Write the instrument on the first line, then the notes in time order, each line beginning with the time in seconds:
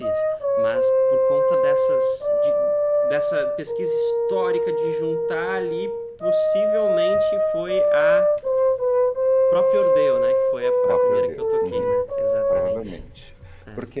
horn
0.00 D#5
0.40 C#5
0.73 C5
2.20 D5
3.66 A#4
6.20 D#5
7.67 D5
8.42 C5
8.78 B4
9.15 C5
10.59 B4
11.37 A4
11.70 B4
12.08 C#5